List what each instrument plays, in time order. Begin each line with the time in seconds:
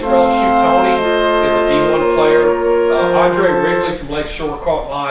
0.00 bassoon A3, clarinet C4, oboe C5, flute F5
0.96 clarinet F4, flute D#5
1.98 bassoon A#3, flute C#5
2.47 oboe A#4
2.94 bassoon F3, flute C5
3.45 oboe A4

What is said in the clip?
for LSU. Tony is a D1 player. Uh, Andre Wrigley from Lakeshore caught my